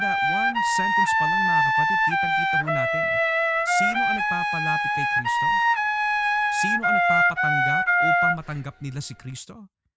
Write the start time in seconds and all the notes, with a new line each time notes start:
0.00 G5
0.54 A#5
1.06 A5
2.10 G5
2.66 E5
3.67 F5
3.94 G5
4.18 G#5
5.24 A#5
5.75 G#5
6.82 F5
7.35 F#5
7.86 F5